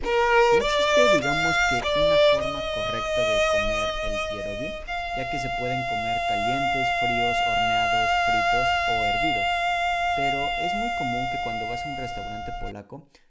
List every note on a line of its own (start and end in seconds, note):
0.04 0.60 A#4
0.60 1.21 D5
1.21 1.81 F5
1.83 2.40 D5
2.40 4.83 D#5
4.86 12.72 F5